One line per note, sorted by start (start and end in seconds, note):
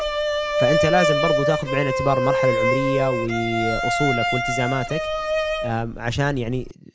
0.00 1.62 D5
1.65 3.28 C5
3.28 4.89 F5
4.89 5.71 D#5